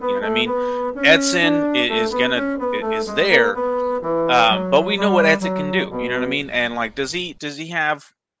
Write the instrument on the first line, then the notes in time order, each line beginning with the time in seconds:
bassoon
0.00 B3
0.20 A3
0.45 B3
0.95 C#4
1.40 D4
1.88 A3
2.10 B3
2.34 C#4
2.58 B3
2.80 A3
3.06 G#3
3.29 A#3
3.54 B3
4.01 E3
4.48 F#3
4.96 G3
5.40 F#3
5.90 B2